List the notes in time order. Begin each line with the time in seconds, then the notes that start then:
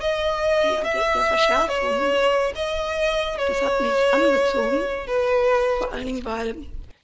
0.00 D#5
0.84 E5
1.68 C#5
2.55 D#5
3.37 C#5
5.07 B4